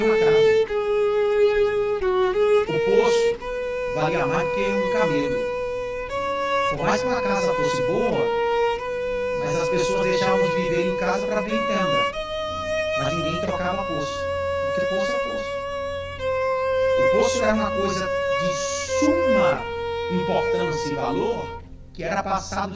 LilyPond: \new Staff \with { instrumentName = "violin" } { \time 4/4 \tempo 4 = 89 a'4 gis'2 fis'8 gis'8 | ais'4 b'2.~ | b'4 cis''4 b'2 | ais'4 b'2.~ |
b'4 cis''4 dis''2 | cis''1 | c''2 cis''2 | c''4 ais'2. | }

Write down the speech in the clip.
uma casa. O poço valia mais do que um camelo. Por mais que uma casa fosse boa, mas as pessoas deixavam de viver em casa para ver em tenda. Mas ninguém trocava poço, porque poço é poço. O poço era uma coisa de suma importância e valor que era passado